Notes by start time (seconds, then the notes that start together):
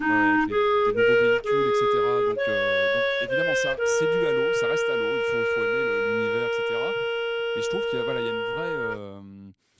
0.00 D#4
0.49 G#4
0.94 A#4
1.43 G#4
2.35 C#5
3.29 C5
3.77 A#4